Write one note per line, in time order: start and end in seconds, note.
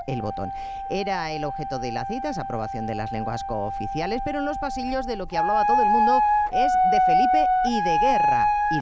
0.00 5.29 G5
5.31 6.49 G#5
6.50 7.66 F#5
7.66 8.80 G#5